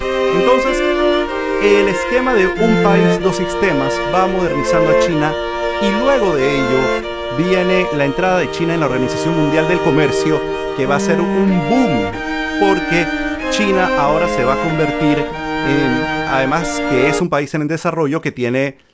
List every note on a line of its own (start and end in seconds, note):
0.00 0.62 C4
0.00 0.62 G4
0.00 0.95 C5
0.00 0.64 D#5
0.65 1.26 D4
0.65 1.29 F4
0.65 1.27 D5
0.95 2.55 A#4
1.26 1.90 D#4
1.26 1.91 G4
1.26 2.54 C5
1.91 8.29 F4
1.91 2.56 F4
2.55 3.17 F3
2.55 3.20 A4
2.55 2.87 F5
2.87 3.19 D#5
3.17 4.45 A#3
3.17 4.47 A#4
3.17 4.46 D5
4.46 5.10 A3
4.46 5.10 C5
4.46 5.11 C5
5.10 6.38 A#3
5.10 6.36 A#4
5.10 6.38 D5
6.36 7.02 A3
6.36 7.00 C5
6.36 7.01 F5
7.02 8.27 A#3
7.02 13.40 A#4
7.02 7.98 D5
7.98 11.49 D#5
8.27 10.82 D#3
8.33 11.47 G4
10.84 11.48 G3
11.47 12.12 A#3
11.47 12.10 D4
11.47 12.12 F5
12.12 14.68 D#4
12.12 12.76 D#4
12.12 13.38 G5
12.76 13.40 D4
13.38 14.04 C4
13.38 14.68 C5
13.38 13.70 G#5
13.72 14.04 G5
14.04 14.67 G#3
14.04 15.32 F5
14.68 15.30 A#3
14.68 15.33 D4
14.68 16.91 A#4
15.30 16.58 D#3
15.30 16.59 D#4
15.30 16.59 G5
16.59 17.20 A#3
16.59 17.20 D4
16.59 17.20 F5
16.93 17.20 G#4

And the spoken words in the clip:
Entonces, el esquema de un país, dos sistemas va modernizando a China y luego de ello viene la entrada de China en la Organización Mundial del Comercio, que va a ser un boom, porque China ahora se va a convertir además que es un país en desarrollo que tiene